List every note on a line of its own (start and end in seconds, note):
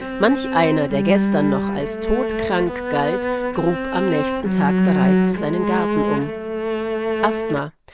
0.00 0.89 C4
0.89 1.79 G3
1.79 2.67 A3
2.67 3.54 B3
3.54 4.44 C4
4.44 5.34 F#3
5.36 6.22 G#3
6.22 7.56 A3